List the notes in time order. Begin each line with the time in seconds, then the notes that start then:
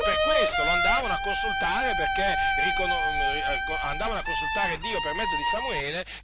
0.00 D#5
0.52 F5
1.02 G5
4.24 A5
4.81 A#5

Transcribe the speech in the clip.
per questo lo andavano a consultare perché ricono- eh, andavano a consultare Dio per mezzo di Samuele